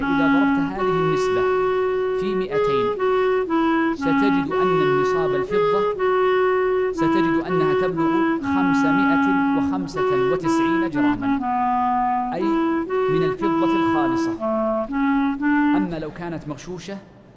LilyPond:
\new Staff \with { instrumentName = "clarinet" } { \time 4/4 \tempo 4 = 121 cis'4. fis'2~ fis'8~ | fis'4 gis'4 fis'4 e'4 | cis'4 fis'2 gis'4 | fis'2 e'4 fis'4 |
e'4 cis'2. | fis'4 e'4 d'8 cis'8 b4~ | b4 e'4 fis'4 e'4~ | e'4 a4 cis'4 d'4 | }